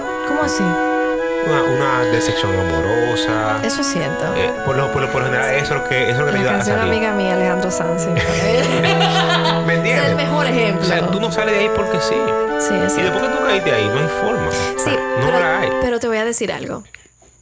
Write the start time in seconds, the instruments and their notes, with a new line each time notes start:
0.00 cello D#4, trombone F#4, violin B4, clarinet F#5
1.15 trombone E4, cello E4, clarinet G#5
1.72 cello D#4
2.33 cello E4
2.83 cello D#4
3.42 cello C#4, violin C#5
4.01 cello B3
4.54 cello A3, clarinet F#5
5.69 cello B3, violin B4
6.84 trombone D#4
7.69 clarinet E5
7.94 cello E3, trombone G#4
11.32 trombone A4, violin C#5
11.39 cello A3
12.46 cello D4, violin D5, clarinet F#5
13.03 cello C4
13.60 cello B3, trombone G4, clarinet G5
14.72 cello C4, violin C5, clarinet A5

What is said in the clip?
¿Cómo así? Una, una decepción amorosa. Eso es cierto. Eh, por, lo, por, lo, por lo general, eso es lo que, eso es lo que te ayuda a canción salir. amiga mía, Alejandro Sanz, señora. ¿Me es entiendes? el mejor ejemplo. O sea, tú no sales de ahí porque sí. Sí, es Y cierto. después que tú caíste ahí, no hay forma. O sea, Sí, no pero, la hay. pero te voy a decir algo.